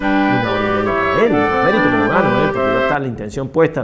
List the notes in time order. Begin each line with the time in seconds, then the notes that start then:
0.00 G3 D4 B4 G5
0.43 G4 D5
0.62 F#4
0.85 E4 C#5 E5
1.25 D4 A4 D5 F#5
1.50 C4
1.69 B3 D4 G5
1.91 A3
2.10 G3 G4 B4
2.54 C4 C5 E5